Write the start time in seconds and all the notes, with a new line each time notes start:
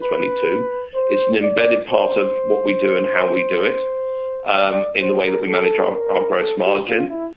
0.00 B4
0.93 C5
1.41 D5
1.89 C5
4.52 D5
4.99 C5
5.24 A#4
5.45 A4
5.92 A#4
6.38 A4
6.62 G4
6.87 F4
7.09 E4